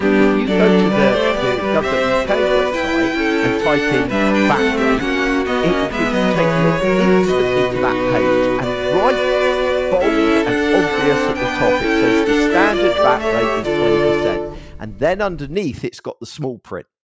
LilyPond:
<<
  \new Staff \with { instrumentName = "violin" } { \time 4/4 \tempo 4 = 132 g'4 d''2. | e''4 d''4 g''2 | fis''4 e''8 g''8 fis''8 e''8 fis''4 | dis''4 e''8 dis''8 cis''2 |
dis''4 b'2 d''4~ | d''2 e''4 fis''4~ | fis''4 g''2 fis''8 e''8 | d''4 e''4 d''2 | }
  \new Staff \with { instrumentName = "violin" } { \time 4/4 d'4 a'4 b'8 c''8 d''8 b'8 | c''4 b'2 a'4~ | a'4 b'4 a'8 g'8 fis'4~ | fis'4 b'2 ais'4 |
b'4 fis'2 b'4~ | b'2 a'2~ | a'4 b'4 a'2 | d''4 cis''4 a'2 | }
  \new Staff \with { instrumentName = "viola" } { \time 4/4 b4 d'4 g'2~ | g'4 fis'4 e'2 | d'8 cis'8 d'4 c'4 cis'4 | b8 cis'8 b4 gis'4 fis'4~ |
fis'4 dis'2 fis'4~ | fis'2 e'4 d'4~ | d'2 e'4 d'8 e'8 | f'8 g'8 a'8 g'8 f'2 | }
  \new Staff \with { instrumentName = "cello" } { \time 4/4 g4 fis4 g8 a8 b8 g8 | c'4 b4 e'4 cis'4 | d'4 g4 a4 ais4 | b8 ais8 gis8 fis8 e4 fis4 |
b,2. b4~ | b2 cis'4 d'4 | c'4 b4 cis'4 d'4 | ais8 a4. d2 | }
>>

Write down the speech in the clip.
If you go to the the gov.uk website and type in VAT rate, it will give take you instantly to that page and right bold and obvious at the top. It says the standard VAT rate is 20%. And then underneath, it's got the small print,